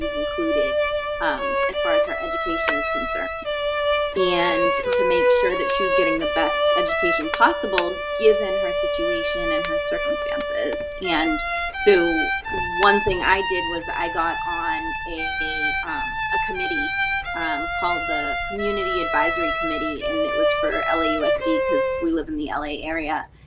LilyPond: \new Staff \with { instrumentName = "violin" } { \time 4/4 \tempo 4 = 87 d''2 cis''8 d''8 e''4~ | e''4 d''4 cis''4 b'4 | cis''4 d''4 e''8 d''4.~ | d''1 |
f''4 g''4 a''4 ais''4 | a''2 g''4 a''4 | g''4 f''2 e''4~ | e''4 d''4 e''8. d''16 c''4 | }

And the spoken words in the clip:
was included um, as far as her education is concerned and sure. to make sure that she was getting the best education possible given her situation and her circumstances. And so, one thing I did was I got on a um, a committee um, called the Community Advisory Committee, and it was for LAUSD because we live in the LA area.